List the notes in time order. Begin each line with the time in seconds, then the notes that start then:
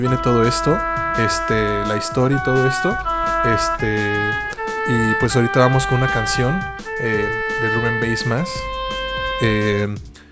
0.03 E4
2.30 F#4
3.03 E4
3.78 G#4
4.57 A4
5.29 G4
6.84 A4
8.37 C5